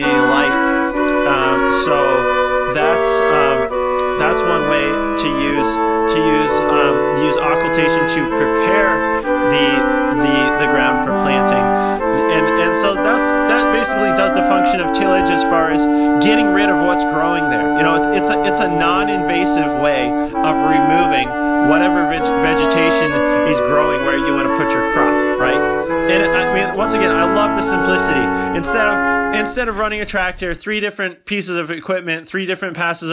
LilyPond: <<
  \new Staff \with { instrumentName = "flute" } { \time 4/4 \tempo 4 = 65 b'4. cis''8 d''4 e''4 | d''2 cis''4 b'4~ | b'4 c''4 b'4 a'4 | g'4 c''4 d''4 e''8 f''8 |
g''4 fis''2.~ | fis''2 g''4 fis''4~ | fis''8 e''8 d''4 cis''4 b'4~ | b'4 a'2 gis'4 | }
  \new Staff \with { instrumentName = "oboe" } { \time 4/4 fis'4 b'8 ais'8 b'4 cis''4 | b'2 a'2 | gis'4 a'4 g'4 fis'4 | d'4 a'4 g'2 |
a'1~ | a'1 | cis''4. b'4 a'4 fis'8 | gis'4 e'4 fis'4 f'4 | }
  \new Staff \with { instrumentName = "clarinet" } { \time 4/4 d'8 e'8 fis'2 g'4 | fis'4 e'2 fis'4 | e'2 d'4. c'8 | b4 e'4 d'4 c'8 d'8 |
e'4 d'2.~ | d'2 e'4 d'4 | cis'4 d'8 fis'8 e'4 fis'4 | e'8 b8 cis'2. | }
  \new Staff \with { instrumentName = "bassoon" } { \time 4/4 b8 cis'8 d'8 cis'8 b4 ais4 | b8 a8 gis4 a4 d4 | e4 a4 b8 c'8 d'8 d8 | g4 a4 b4 c'4 |
cis'4 d'2 d4~ | d4 d'4 cis'4 d'4 | ais4 b4 cis'4 d'8 d8 | e4 a,4 fis,4 cis4 | }
>>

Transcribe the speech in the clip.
any light. Um, so that's um, that's one way to use to use um, use occultation to prepare the the the ground for planting. And and so that's that basically does the function of tillage as far as getting rid of what's growing there. You know it's it's a it's a non-invasive way of removing whatever veg- vegetation is growing where you want to put your crop right? And I mean, once again, I love the simplicity. Instead of instead of running a tractor, three different pieces of equipment, three different passes